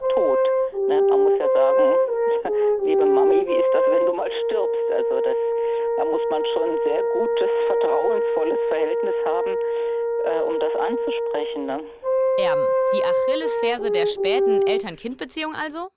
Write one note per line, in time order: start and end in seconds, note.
0.00 0.70 C5
0.73 1.40 G4
1.40 2.08 C5
2.08 2.43 A#4
2.45 2.78 G#4
2.78 3.46 G4
3.46 4.16 C5
4.17 12.02 A#4
12.02 13.41 C5
13.41 13.76 A#4
13.79 14.14 G#4
14.16 14.85 G4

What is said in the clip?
Tod. Ne? Man muss ja sagen, liebe Mami, wie ist das, wenn du mal stirbst? Also das, da muss man schon ein sehr gutes, vertrauensvolles Verhältnis haben, äh, um das anzusprechen. Ne? Erben. Die Achillesferse der späten Eltern-Kind-Beziehung also?